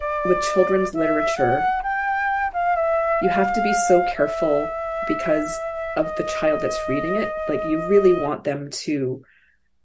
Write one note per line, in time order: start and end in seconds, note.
0.00 0.92 D5
0.94 1.36 E5
1.36 1.82 F#5
1.83 2.52 G5
2.53 2.76 F5
2.76 3.22 E5
3.22 4.14 F5
4.14 5.99 E5
6.00 8.29 D#5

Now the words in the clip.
with children's literature, you have to be so careful because of the child that's reading it. Like you really want them to